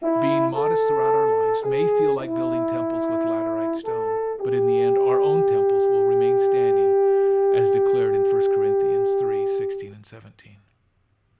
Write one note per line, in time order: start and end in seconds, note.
0.02 0.54 E4
0.54 1.63 A4
1.63 2.18 G#4
2.18 3.84 E4
3.84 4.39 A4
4.39 9.89 G4